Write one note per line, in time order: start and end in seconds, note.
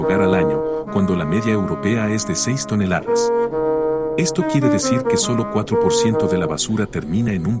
0.00 0.85 D#3
0.85 3.04 G#3
3.05 3.49 A#3
3.49 4.37 D#3
4.38 4.59 D#4
4.59 4.81 D4
4.81 5.03 C4
5.03 5.21 A#3
5.21 5.65 G#3
5.71 6.10 A#3
6.10 6.54 D#3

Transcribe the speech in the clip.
hogar al año, cuando la media europea es de 6 toneladas. Esto quiere decir que solo 4% de la basura termina en un